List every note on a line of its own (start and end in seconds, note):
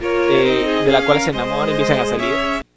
0.00 0.42 A#3
0.00 0.43 F4
0.00 0.65 A#4
0.00 0.45 C#5
0.42 0.85 C4
0.42 0.85 D#4
0.42 0.87 D#5
0.65 1.08 G#4
0.85 1.29 C#4
0.85 1.31 C#4
0.85 1.31 F5
1.08 1.30 A#4
1.32 2.19 G#3
1.32 2.62 G#4
1.32 2.17 C5
1.32 2.18 D#5
2.17 2.62 C#4
2.17 2.61 C#5
2.17 2.62 E5